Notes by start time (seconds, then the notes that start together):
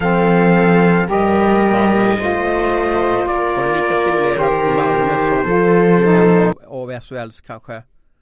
0.00 F3 C4 A4 F5
1.07 G3 G4 A#4 D#5
2.19 A3 F4 C5
3.26 A#3 A#4 D5
4.35 D#3 G4 C5
5.44 F3 F4 A4
6.01 D#4